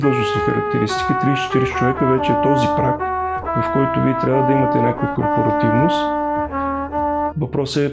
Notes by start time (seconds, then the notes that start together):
0.02 G#4
0.88 F#4
1.50 G4
1.73 F#4
1.96 E4
2.17 D4
2.99 F#4
3.45 E4
4.31 D4
4.97 C#4
5.21 D4
6.49 C#4
6.90 D4